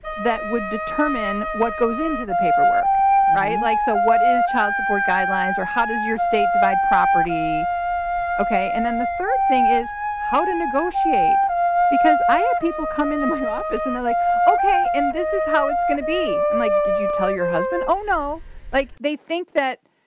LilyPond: \new Staff \with { instrumentName = "flute" } { \time 4/4 \tempo 4 = 107 dis''1 | f''4 g''4 gis''4 f''4 | g''2 gis''4 f''4 | g''4 f''2.~ |
f''8 g''4 gis''2 g''8~ | g''8 f''2 dis''4.~ | dis''4 f''4 g''8 f''8 dis''4 | f''8 dis''8 d''2 c''4 | }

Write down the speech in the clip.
that would determine what goes into the paperwork, right? Mhm. Like, so what is child support guidelines or how does your state divide property? Okay. And then the third thing is how to negotiate. Because I have people come into my office and they're like, okay, and this is how it's going to be. I'm like, did you tell your husband? Oh, no. Like, they think that